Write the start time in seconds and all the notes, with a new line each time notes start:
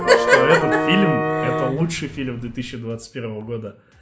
0.00 A#3 F4 A#4 D5
0.58 D#3 F#4 D#5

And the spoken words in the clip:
что этот фильм это лучший фильм 2021 года.